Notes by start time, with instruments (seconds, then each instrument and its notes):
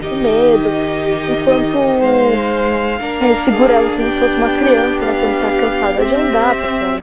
0.00 cello D#3, viola D#4, violin G4 D#5
1.99 cello G#3, violin C5 F5
2.99 cello A#3, viola D4, violin A#4
3.51 violin G#4
3.99 cello B3, violin G4 G5
5.00 violin F5
5.97 viola C4, cello C4, violin E5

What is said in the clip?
com medo. Enquanto ele segura ela como se fosse uma criança, né? Quando tá cansada de andar, porque ela é